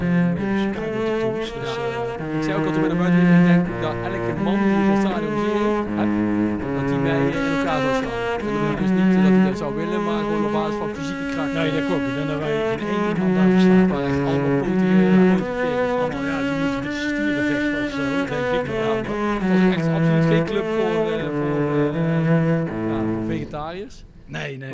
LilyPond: \new Staff \with { instrumentName = "cello" } { \time 4/4 \tempo 4 = 82 f8 g8 a4 ais4 dis4 | f4 ais,4 g4 gis4 | gis,4 cis4 cis'8 c'8 ais8 gis8 | fis4 gis2 cis'4~ |
cis'4 a8 gis8 fis4 cis4 | fis4 b4 cis'4 d'4~ | d'8 cis'8 b8 a8 gis8 fis8 e4 | a4 d4 e4 a,4 | }